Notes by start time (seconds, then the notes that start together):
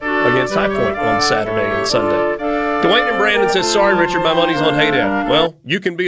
0.00 D4 F#4 A4 D5
0.48 G3 G4 B4
0.69 C#5 E5
0.93 D3 A4 D5 F5
1.18 F#5
1.43 A2 C#5 E5
1.66 G4
1.89 D3 F4 A4 D5
2.38 D4 A4 D5 F5
3.09 C4
3.32 A#3 A#4 G5
3.56 A3 F4 C5 A5
3.80 G3 A#4
4.03 F3 C5
4.28 D#4 G5
4.52 A#3 D4 F5
4.75 A3
5.00 G3 A#4
5.24 A#3 A4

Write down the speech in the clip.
against High Point on Saturday and Sunday. Dwayne and Brandon says, "Sorry, Richard, my money's on Hey Dad." Well, you can be